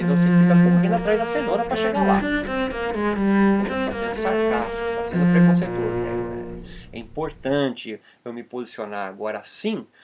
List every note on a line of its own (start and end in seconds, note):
0.00 0.97 F3
0.97 1.70 A#3
1.71 1.95 A3
1.95 2.19 G3
2.20 2.45 D4
2.47 2.71 C4
2.71 2.94 A#3
2.94 3.16 G#3
3.16 3.65 G3
3.69 3.91 C4
3.91 4.16 A#3
4.16 4.62 A3
4.62 5.11 A#3
5.13 5.62 F3
5.62 6.59 A#2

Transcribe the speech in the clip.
Então você fica correndo atrás da cenoura para chegar lá. Pô, você está sendo sarcástico, está sendo preconceituoso. É, é, é, importante eu me posicionar agora sim